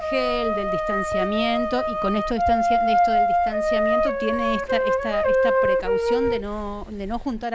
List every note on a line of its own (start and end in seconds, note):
0.00 2.33 D#5
2.35 3.51 F5
3.51 4.07 D#5
4.07 4.65 C#5
4.68 4.97 C5
4.97 5.11 C#5
5.11 5.23 D#5
5.23 5.81 C5
5.84 6.42 A#4